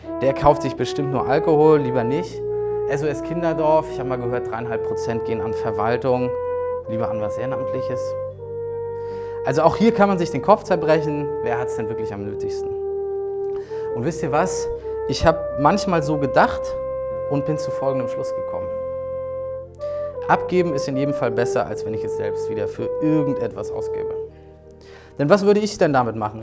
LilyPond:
\new Staff \with { instrumentName = "horn" } { \time 4/4 \tempo 4 = 79 e'4 fis'8 gis'8 a'4 gis'4 | e'4 fis'4 a'2 | b'4 c''2 ais'4~ | ais'2 a'2 |
g'2 a'8 ais'4 a'8 | d''4 c''2.~ | c''2 d''8 b'8 c''8 d''8 | g'8 a'4. b'4 a'4 | }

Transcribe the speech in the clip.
Der kauft sich bestimmt nur Alkohol, lieber nicht. SOS Kinderdorf, ich habe mal gehört, dreieinhalb Prozent gehen an Verwaltung, lieber an was Ehrenamtliches. Also auch hier kann man sich den Kopf zerbrechen, wer hat es denn wirklich am nötigsten? Und wisst ihr was? Ich habe manchmal so gedacht, und bin zu folgendem Schluss gekommen. Abgeben ist in jedem Fall besser, als wenn ich es selbst wieder für irgendetwas ausgebe. Denn was würde ich denn damit machen?